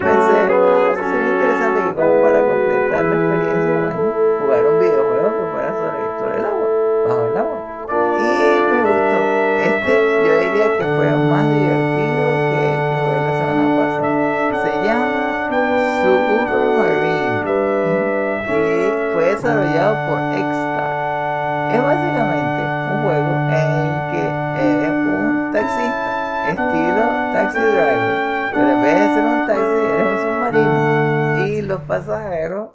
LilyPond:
<<
  \new Staff \with { instrumentName = "trumpet" } { \time 4/4 \tempo 4 = 61 fis'8 gis'8 a'4 b'2 | cis''1 | d''4 e''2 fis''4~ | fis''2~ fis''16 e''8 fis''4 g''16~ |
g''8. fis''4 e''2 fis''16~ | fis''1~ | fis''2 a''4 fis''4 | g''4 fis''4 e''4 fis''4 | }
  \new Staff \with { instrumentName = "horn" } { \time 4/4 cis'4 fis'4 e'8 fis'8 gis'4 | a'1 | f'4 ais'4 a'2~ | a'2.~ a'8. b'16~ |
b'8. fis'4 b'4 a'4~ a'16~ | a'1~ | a'1~ | a'1 | }
  \new Staff \with { instrumentName = "trombone" } { \time 4/4 a8 b8 cis'4 b4 e'4~ | e'1 | d'2 cis'4 d'4~ | d'1~ |
d'2~ d'8. cis'4 d'16~ | d'1~ | d'2 e'4 d'4 | cis'4 d'4 cis'4 a4 | }
  \new Staff \with { instrumentName = "tuba" } { \time 4/4 fis2 gis4 e4 | a1 | ais8 a8 g4 a4 d4~ | d4.~ d16 d'4 cis'4 b16~ |
b8. a4 g4 a4 d16~ | d1~ | d4 d'4 cis'4 b4 | a4 d'4 a4 d4 | }
>>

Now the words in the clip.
pensé, ah, sí sería interesante que como para completar la experiencia, bueno, jugar un videojuego que fuera sobre, sobre el agua, bajo el agua. Y me gustó. Este yo diría que fue más divertido que el que jugué la semana pasada. Se llama Sububer Marine y fue desarrollado por Xstar. Es básicamente un juego en el que eres un taxista, estilo taxi driver, pero en vez de ser un taxi eres un submarino y los pasajeros